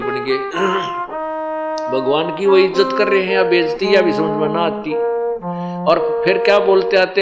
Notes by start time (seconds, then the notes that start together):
0.00 G#4
0.29 G4
0.54 F4
1.10 D#4
2.43 C#4
2.72 C4
3.24 A#3
3.78 G#3
4.86 A#3
5.40 F3
5.94 A#3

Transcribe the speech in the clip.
बन गए भगवान की वो इज़्ज़त कर रहे हैं या बेजती या भी समझ में ना आती और फिर क्या बोलते आते